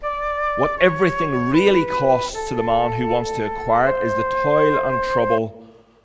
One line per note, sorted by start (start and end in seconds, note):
0.02 0.77 D5
0.77 1.52 C#5
1.52 2.29 B4
2.33 3.84 A4
3.84 5.38 C5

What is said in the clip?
what everything really costs to the man who wants to acquire it, is the toil and trouble